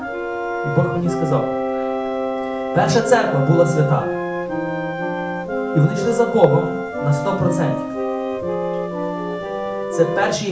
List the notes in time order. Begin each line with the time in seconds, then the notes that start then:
0.00 C#4 A#4 F5
0.07 F4
1.02 C4 G4 C5 E5
2.97 G#3 C4 F5
3.49 G3
3.96 F3 F4 G#5
4.45 E3 D#4 G5
4.96 F3 D4
5.45 G#3 C4 F5
5.93 G3 B3
6.42 A3 C4
6.91 B3 D4 D5
7.40 C4 D#4 D#5
7.91 G4 C5
8.41 F3 G#4 D5
8.90 D4 B4
9.16 G#4
9.37 G3 G4 B4
9.87 F4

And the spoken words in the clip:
І Бог мені сказав. Перша церква була свята. І вони йшли за Богом на 100%. Це перший